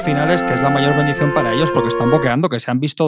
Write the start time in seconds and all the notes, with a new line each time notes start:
0.00 F3 C4 A4 F5
1.16 F4 C5
1.71 A#3 A#4 C#5